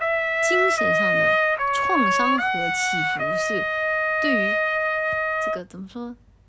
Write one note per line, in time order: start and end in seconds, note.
0.00 0.76 E5
0.76 1.56 D#5
1.58 2.38 C#5
2.38 3.18 F#5
3.19 5.59 D#5